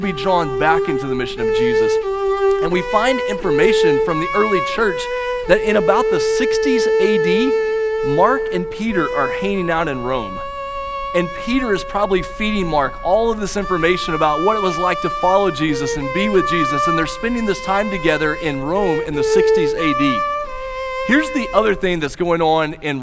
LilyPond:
\new Staff \with { instrumentName = "viola" } { \time 4/4 \tempo 4 = 88 g'2 a'4 g'4 | b'4 a'4 cis''4 b'4 | a'1~ | a'4 b'4 cis''2~ |
cis''1 | d''2. ais'8 c''8 | d''4 c''2~ c''8 ais'8 | a'4 d''4 c''2 | }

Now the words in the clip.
be drawn back into the mission of Jesus. And we find information from the early church that in about the 60s AD, Mark and Peter are hanging out in Rome. And Peter is probably feeding Mark all of this information about what it was like to follow Jesus and be with Jesus. And they're spending this time together in Rome in the 60s AD. Here's the other thing that's going on in